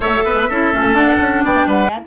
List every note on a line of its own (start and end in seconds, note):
0.00 0.22 A3
0.00 0.49 A4
0.00 0.23 C#5
0.00 0.95 E5
0.24 0.48 B3
0.24 0.49 B4
0.49 0.72 C#4
0.49 0.73 E4
0.49 1.44 A4
0.72 0.93 A3
0.72 0.97 C#4
0.93 1.17 D4
0.93 1.89 D4
0.93 1.43 F#5
1.20 1.44 C#4
1.44 1.66 B3
1.44 1.66 D5
1.44 1.69 G5
1.66 1.89 G3
1.66 1.89 B4
1.66 1.89 F#5